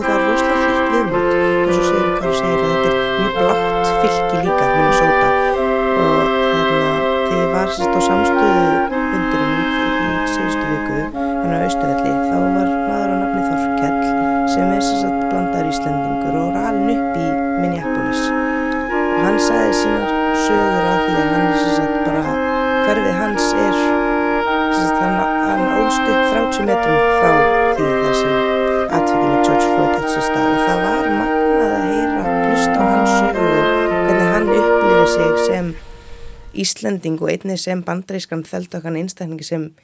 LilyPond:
<<
  \new Staff \with { instrumentName = "flute" } { \time 4/4 \tempo 4 = 54 c''4. d''8 e''4 f''4 | g''4 e''2 f''8 g''8 | gis''2 f''2~ | f''1 |
gis''2 g''2 | gis''2 g''2 | f''4 dis''4 f''4 g''4~ | g''4 f''4 dis''4 d''4 | }
  \new Staff \with { instrumentName = "oboe" } { \time 4/4 g'4 a'8 b'8 c''2 | d''4 c''2 ais'4 | c''2 gis'2~ | gis'1~ |
gis'4 ais'2. | c''4 ais'2 c''4 | d''4 c''4 ais'2~ | ais'4 a'8 ais'8 c''8 a'8 ais'4 | }
  \new Staff \with { instrumentName = "clarinet" } { \time 4/4 e'4 f'4 g'4 a'4 | g'2. f'4 | dis'2 cis'2~ | cis'1 |
dis'4 f'4 dis'2~ | dis'4 f'4 dis'2 | ais'8 gis'8 g'4 f'4 dis'4~ | dis'8 d'8 c'4 f'2 | }
  \new Staff \with { instrumentName = "bassoon" } { \time 4/4 c'4 f4 c4 f4 | b4 c'2 cis'4 | c'4 gis4 cis'2 | cis2. cis'4 |
c'4 d'4 dis'4 d'4 | c'4 d'4 dis'4 c'4 | ais4 c'4 d'4 dis'4 | dis4 f8 g8 a8 f8 ais4 | }
>>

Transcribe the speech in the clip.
og það er rosalega hlýtt viðmót. Og eins og Sigur Kári segir að þetta er mjög blátt fylgi líka minni sóta. mm og hérna þegar ég var sérst á samstöðu hundunum í, í, síðustu viku hann á Austuvelli, þá var maður á nafni Þorkell sem er sérst blandar íslendingur og ralin upp í Minneapolis. Og hann sagði sínar sögur á því að hann er sérst bara hverfið hans er sérst hann, hann ólst upp 30 metrum frá því það sem atvikið með George Floyd aðsista og það var magnað að heyra hlusta á hans sög og hvernig hann upplifið sig sem Íslending og einnig sem bandreiskan þeldökan einstaklingi sem